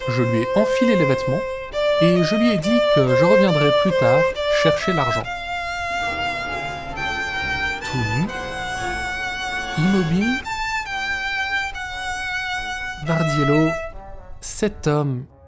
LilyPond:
\new Staff \with { instrumentName = "violin" } { \time 4/4 \tempo 4 = 138 c''1 | d''4 dis''4 d''4 c''4 | d''4 c''4 d''4 e''4 | f''1 |
g''2 a''4 fis''4~ | fis''2.~ fis''8 g''8 | a''4 g''2 fis''4~ | fis''2 e''2 | }